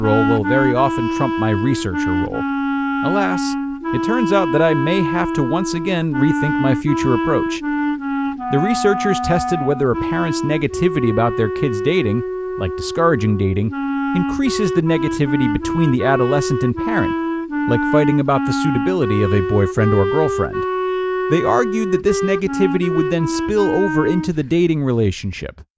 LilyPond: \new Staff \with { instrumentName = "clarinet" } { \time 4/4 \tempo 4 = 79 cis'8 d'8 e'4. d'8 cis'4~ | cis'4 e'2. | d'4 e'4 d'8 cis'8 b4~ | b4 e'4 fis'2~ |
fis'2 cis'4 fis'8 e'8 | d'8 e'8 fis'4 e'4 d'4 | cis'4 fis'4 g'4 fis'4~ | fis'4 g'8 cis'8 fis'8 e'8 dis'4 | }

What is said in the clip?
role will very often trump my researcher role. Alas, it turns out that I may have to once again rethink my future approach. The researchers tested whether a parent's negativity about their kids dating, like discouraging dating, increases the negativity between the adolescent and parent, like fighting about the suitability of a boyfriend or girlfriend. They argued that this negativity would then spill over into the dating relationship,